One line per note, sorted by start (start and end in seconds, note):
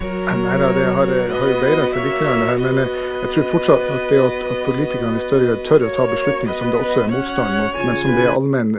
0.00 1.26 F#3
0.00 7.73 F#4
0.00 1.30 A#4
0.00 1.29 C#5
1.28 1.91 B3
1.28 1.94 B4
1.28 1.92 D#5
1.91 2.56 A#3
1.91 2.59 C#5
1.91 2.56 E5
2.57 5.82 B3
2.57 5.79 B4
2.57 5.80 D#5
5.79 6.45 A#3
5.79 6.43 C#5
5.79 6.46 C#5
6.45 7.09 B3
6.45 7.08 B4
6.45 7.10 D#5
7.08 7.73 C#4
7.08 8.05 C#5
7.08 7.73 F#5
7.73 8.37 C#3
7.73 8.37 F4
7.73 8.37 G#5
8.05 8.37 B4